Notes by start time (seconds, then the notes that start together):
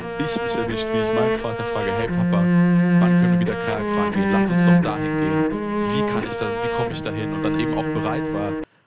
0.00 A#3
0.71 A3
1.39 A#3
2.08 F3
3.49 A#3
3.77 G#3
4.15 G3
4.48 F3
4.84 D#3
5.51 G#3
6.25 A#3
6.90 D#3